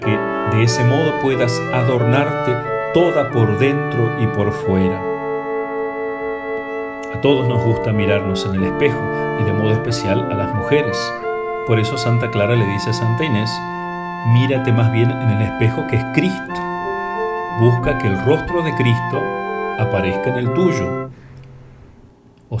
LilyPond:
<<
  \new Staff \with { instrumentName = "trumpet" } { \time 4/4 \tempo 4 = 91 a'4 d''4 e''4 fis''4 | e''4 d''2 e''4~ | e''1~ | e''4 d''2 a'4 |
d''4 f''2 a''4~ | a''2 g''2~ | g''4 a''2 g''4 | a''4 g''2 e''4 | }
  \new Staff \with { instrumentName = "horn" } { \time 4/4 e'4 a'4 b'8 cis''8 d''4 | cis''4 a'2.~ | a'2. ais'4 | a'8 g'8 f'2. |
ais'4 c''2.~ | c''1~ | c''1~ | c''4 b'8 a'8 b'4 g'4 | }
  \new Staff \with { instrumentName = "trombone" } { \time 4/4 cis'4 d'4 g'4 a'4~ | a'8 g'8 fis'2 cis'4~ | cis'2. d'4 | cis'4 a2 d'4~ |
d'8 f'2.~ f'8~ | f'2 e'2~ | e'4 f'2~ f'8 e'8 | f'2 e'8 d'8 c'4 | }
  \new Staff \with { instrumentName = "tuba" } { \time 4/4 g4 fis4 e4 d4 | a4 d2 a4~ | a2. g4 | a4 d2 d'8 c'8 |
ais4 a2 f4~ | f2 c'2~ | c'4 f8 g8 a8 f8 c'4 | f4 g2 c4 | }
>>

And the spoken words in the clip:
que de ese modo puedas adornarte toda por dentro y por fuera. A todos nos gusta mirarnos en el espejo y de modo especial a las mujeres. Por eso Santa Clara le dice a Santa Inés, mírate más bien en el espejo que es Cristo. Busca que el rostro de Cristo aparezca en el tuyo, o